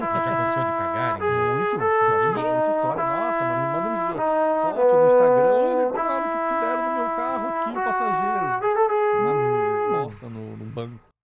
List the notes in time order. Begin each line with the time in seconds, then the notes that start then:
0.00 E4
1.19 G#4
1.79 A4
2.36 D#4
2.97 E4
4.16 D#4
4.75 B3
5.95 E4
7.74 F#4
8.61 G#4
8.75 A4
8.89 G#4